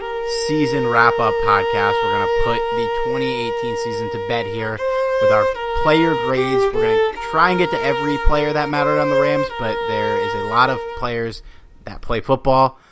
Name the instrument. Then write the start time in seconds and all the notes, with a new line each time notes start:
violin
0.00 A#4
4.77 C5
5.54 A#4
6.35 G4
6.73 A4
7.15 A#4
8.74 C5
9.49 A#4